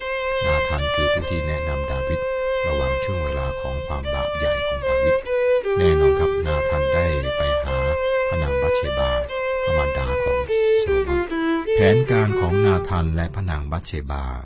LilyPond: \new Staff \with { instrumentName = "violin" } { \time 4/4 \tempo 4 = 149 c''2 d''4 c''4~ | c''1~ | c''2 d''2 | c''4 b'4 g'2 |
c''2 d''4 c''4~ | c''4 b'4 d''4 c''4~ | c''4 b'4 a'4 g'8 f'8 | e'4 a'4 g'8 fis'8 g'4 | }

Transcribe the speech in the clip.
นาธันคือผู้ที่แนะนำดาวิดระหว่างช่วงเวลาของความบาปใหญ่ของดาวิดแน่นอนครับนาธันได้ไปหาพระนางบัตเชบาพระมารดาของโซโลมอนแผนการของนาธันและพระนางบัตเชบา